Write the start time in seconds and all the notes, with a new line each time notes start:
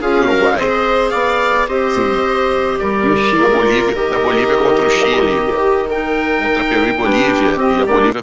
0.00 C#4 F4 G#4 F5
0.25 F#4 A#4
0.56 C4 G#4 C5 D#5
1.10 B3 D5 F5
1.68 C4 G4 C5 D#5
2.79 G3 A#4 D5
3.35 A#3 G#4
3.63 F4
3.93 D#3 G4 D#5
5.30 G4
5.89 D#4 A#4 G5
7.00 B3 D4 G4
7.55 C4 D#5
7.85 A#3 D4 D5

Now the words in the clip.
e Uruguai. Né? Sim. E, e, o Chile. A Bolívia, na Bolívia contra o Chile. Contra Peru e Bolívia. E a Bolívia